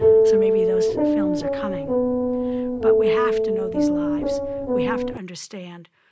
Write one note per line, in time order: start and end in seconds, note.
0.00 0.94 A3
0.96 1.41 D4
1.41 1.87 C#4
1.87 2.80 B3
2.80 3.73 A3
3.73 4.20 D4
4.21 4.67 C#4
4.67 5.14 B3